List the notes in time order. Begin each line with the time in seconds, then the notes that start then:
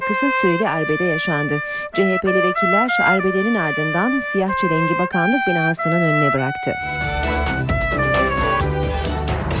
0.00 C5
0.64 D5
1.92 E5
2.25 D5
2.54 E5
2.88 F5
3.19 D5
4.47 C5
5.12 G5
5.77 E5
6.38 F#5
7.67 E5
7.98 D5
8.29 C#5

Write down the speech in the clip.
kısa süreli arbede yaşandı. CHP'li vekiller arbedenin ardından siyah çelengi bakanlık binasının önüne bıraktı.